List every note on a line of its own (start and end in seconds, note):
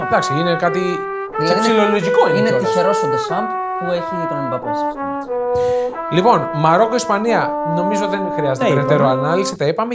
0.00 0.64 F#4
0.64 1.29 G4
1.33 1.99 A4
2.00 2.63 B4
2.63 3.28 A4
3.28 3.94 F#4
3.95 4.61 E4
4.64 4.95 D4
4.95 5.26 C#4
5.26 5.92 B3
5.94 7.25 E4
7.25 8.56 D4
8.56 9.55 C4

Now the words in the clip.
Εντάξει, είναι κάτι Δηλαδή δηλαδή ψιλολογικό είναι, είναι κιόλας. τυχερός ο Ντεσάμπ που έχει τον Εμπαπέ σε αυτό το μάτι. Λοιπόν, Μαρόκο-Ισπανία, νομίζω δεν χρειάζεται Τα περαιτέρω είπαμε. ανάλυση, τα είπαμε.